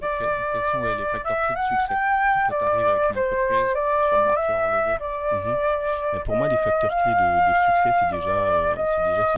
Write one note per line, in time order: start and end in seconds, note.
0.01 1.24 D5
1.24 1.55 E5
1.55 1.86 F#5
1.88 2.50 G5
2.50 3.12 D5
3.15 3.74 C5
3.74 4.36 D5
4.36 4.98 E5
4.99 6.24 D5
6.27 6.89 D#5
6.89 8.12 F5
8.12 8.74 D5
8.75 9.36 D#5